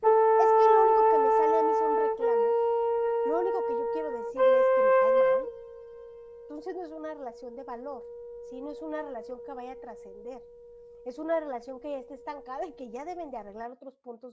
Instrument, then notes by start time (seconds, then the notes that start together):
horn
0.02 A4
2.19 A#4
4.36 C5
5.43 A#4